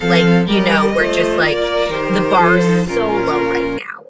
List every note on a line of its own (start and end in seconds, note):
0.00 0.47 F3
0.00 0.46 C4
0.00 0.46 A4
0.00 0.45 F5
0.46 0.95 G3
0.46 0.95 G4
0.46 0.94 A#4
0.46 1.44 D#5
0.95 1.42 A3
0.95 1.90 F4
0.95 1.44 C5
1.43 1.89 A#3
1.43 2.39 A#4
1.43 1.91 D5
1.89 2.36 D#3
1.89 2.37 G4
1.89 2.86 C5
2.37 2.87 F3
2.37 2.61 F4
2.37 2.87 A4
2.62 2.86 D#4
2.87 3.79 A#2
2.87 3.79 C#4
2.87 3.79 F4
2.87 3.79 A#4